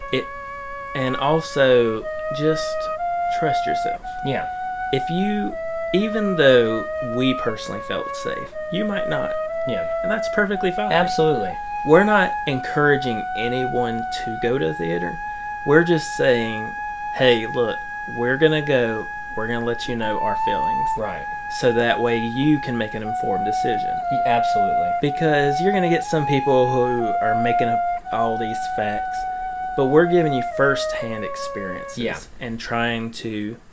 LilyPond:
\new Staff \with { instrumentName = "flute" } { \time 4/4 \tempo 4 = 60 cis''2 dis''4 f''4 | fis''4. e''8 dis''4. cis''8~ | cis''8 dis''4 e''4 fis''4 gis''8~ | gis''8 fis''2 gis''4.~ |
gis''1 | a''4 gis''2 fis''4 | f''4 fis''4 gis''4 f''4 | fis''2 f''8 dis''8 cis''4 | }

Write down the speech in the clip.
It and also just trust yourself. Yeah. If you, even though we personally felt safe, you might not. Yeah. And that's perfectly fine. Absolutely. We're not encouraging anyone to go to the theater. We're just saying, hey, look, we're going to go. We're going to let you know our feelings. Right. So that way you can make an informed decision. Absolutely. Because you're going to get some people who are making up all these facts, but we're giving you first-hand experiences Yeah. and trying to